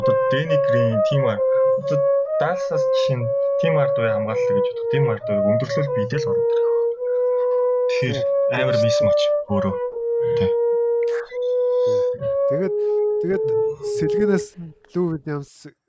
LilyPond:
\new Staff \with { instrumentName = "horn" } { \time 4/4 \tempo 4 = 133 c''4 cis''4 dis''8 cis''8 c''4 | cis''4 dis''8 cis''8 c''4 cis''4~ | cis''4. b'4 ais'4 dis''8~ | dis''8 cis''8 b'8 ais'2 b'8~ |
b'2 cis''4 d''4~ | d''4 cis''8 b'8 ais'2~ | ais'4 b'2 cis''4 | gis'4. a'4 gis'4. | }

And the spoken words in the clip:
Одоо Danny Green, Timar одоо Dallas-аас жишээ нь Timar дуу хамгааллаа гэж бодох. Timar дууг өндөрлөл бидэл ороод ирэх. Тэгэхээр амар мис матч өөрөө. Тий. Тэгээд тэгээд сэлгэнээс Лүү Вильямс